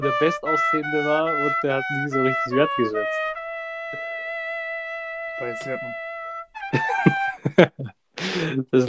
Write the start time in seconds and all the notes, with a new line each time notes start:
0.01 D5
0.45 E5
0.82 F#5
1.25 E5
1.68 F#5
2.11 E5
2.50 C#5
2.93 D#5
3.34 E5
6.54 A5
6.61 G5
6.71 A5
6.92 G5